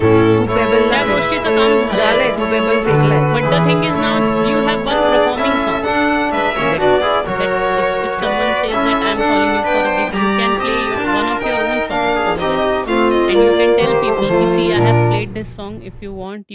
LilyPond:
<<
  \new Staff \with { instrumentName = "violin" } { \time 4/4 \tempo 4 = 126 a'4 cis''4 e''4 cis''4 | d''4 cis''4 b'2~ | b'16 cis''2 d''4 e''8.~ | e''16 fis''4 e''4 d''4 cis''8.~ |
cis''4~ cis''16 d''4 e''4 fis''8.~ | fis''16 g''4 ais''4 a''4.~ a''16 | g''4 f''4 dis''4 f''8 dis''8 | d''4 c''2 ais'4 | }
  \new Staff \with { instrumentName = "viola" } { \time 4/4 e'4 a'4 b'4 a'4 | b'4 a'2~ a'16 gis'8.~ | gis'16 a'2 gis'4 a'8.~ | a'4~ a'16 b'8 cis''8 fis'8 gis'8 ais'8.~ |
ais'4~ ais'16 b'4 a'4.~ a'16~ | a'16 b'8 c''8 d''4 dis''8. ais'4~ | ais'4. gis'8 g'4 f'4~ | f'4 g'4 f'2 | }
  \new Staff \with { instrumentName = "trombone" } { \time 4/4 cis'4 e'2.~ | e'2 fis'4~ fis'16 e'8.~ | e'2~ e'16 d'4 e'8.~ | e'16 d'4. cis'8 d'8 e'8 fis'8.~ |
fis'2~ fis'16 e'4 d'8.~ | d'4~ d'16 g'2 f'8. | dis'4 d'4 dis'4 c'4 | ais4. a16 g16 a4 d'4 | }
  \new Staff \with { instrumentName = "double bass" } { \time 4/4 a,4 a4 gis4 a4 | gis4 a4 d4~ d16 e8.~ | e16 a2 b4 cis'8.~ | cis'16 d'4 gis8 ais8 b4 fis8.~ |
fis4~ fis16 b4 cis'4 d'8.~ | d'16 b4 g4 c'8. d'4 | dis'4 ais4 c'4 a4 | ais4 dis4 f4 ais,4 | }
>>